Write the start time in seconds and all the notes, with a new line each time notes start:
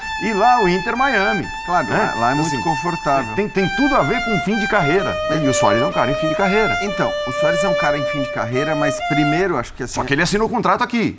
0.00 A5
0.94 G5
1.42 A5
3.55 G5
3.99 F5
4.50 G5
4.74 F5
4.98 D#5
5.43 D5
5.92 D#5
6.39 F5
6.86 D5
8.52 D#5
8.99 F5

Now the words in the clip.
E lá o Inter Miami. Claro, lá- lá é muito confortável. Tem, tem tudo a ver com fim de carreira. E o Soares é um cara em fim de carreira. Então, o Soares é um cara em fim de carreira, mas primeiro, acho que assim... Só que ele assinou o contrato aqui.